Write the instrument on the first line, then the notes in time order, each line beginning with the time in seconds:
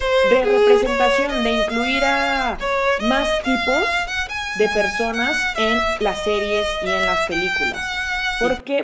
violin
0.00 C5
0.42 G#4
0.85 C#5
1.29 D#5
1.69 F5
2.60 C#5
2.99 D#5
3.44 F5
4.07 F#5
4.29 G#5
5.13 F#5
5.55 E5
6.00 D#5
6.86 E5
7.31 G5
7.73 F#5